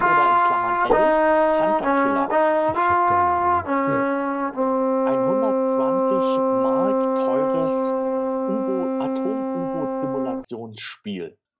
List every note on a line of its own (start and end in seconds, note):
0.00 0.90 F4
0.91 1.82 D#4
1.82 2.28 C#4
2.30 2.75 D#4
2.75 3.65 F4
3.65 4.53 C#4
4.53 10.44 C4